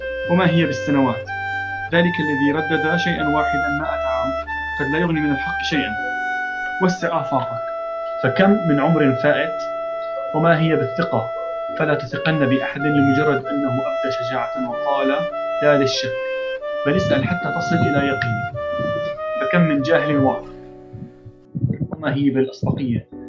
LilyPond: \new Staff \with { instrumentName = "clarinet" } { \time 4/4 \tempo 4 = 94 c''2 g''4 a''4 | g''4 f''4 e''4 a''4 | g''4 fis''2 e''4~ | e''1~ |
e''2. cis''4 | f''4 e''2 d''4 | e''4 c''4 d''4 f''4~ | f''4 d''4 dis''4 d''4 | }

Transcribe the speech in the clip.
وما هي بالسنوات؟ ذلك الذي ردد شيئا واحدا مائة عام. قد لا يغني من الحق شيئا. وسع آفاقك. فكم من عمر فائت؟ وما هي بالثقة؟ فلا تثقن بأحد لمجرد أنه أبدى شجاعة وقال لا للشك. بل اسأل حتى تصل إلى يقين. فكم من جاهل واثق وما هي بالأسبقية